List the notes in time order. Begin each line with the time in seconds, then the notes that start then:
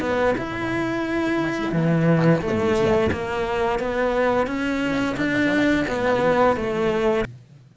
0.00 B3
0.37 E4
1.71 E3
2.41 A3
3.12 A#3
3.79 B3
4.46 C#4
5.16 D4
5.87 B3
6.56 A3